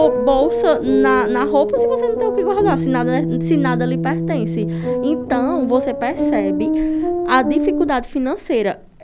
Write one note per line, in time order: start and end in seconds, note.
0.00 0.41 B3
0.41 0.84 A#3
0.86 1.72 G#3
1.75 2.15 A#3
2.15 2.58 B3
2.58 4.83 E3
4.83 5.26 B3
5.29 5.71 C4
5.71 6.14 C#4
6.16 6.58 D4
6.58 7.01 D#4
7.02 7.43 F4
7.43 7.86 D4